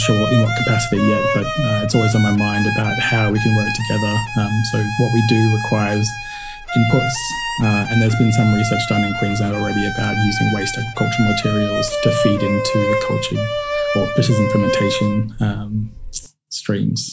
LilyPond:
\new Staff \with { instrumentName = "violin" } { \time 4/4 \tempo 4 = 126 dis''4 f''4 cis''4 dis''4 | f''8 fis''8 gis''4 g''4 gis''4 | ais''4 gis''2.~ | gis''2 f''4 ais''4 |
gis''8 g''8 f''2. | g''2. f''4 | dis''4 d''4 c''2 | d''2 c''2 | }